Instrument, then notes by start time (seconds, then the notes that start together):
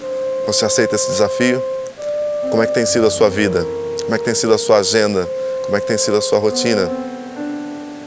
horn
0.00 C5
1.96 D5
3.28 A#4
5.20 C5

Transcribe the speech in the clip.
você aceita esse desafio? Como é que tem sido a sua vida? Como é que tem sido a sua agenda? Como é que tem sido a sua rotina?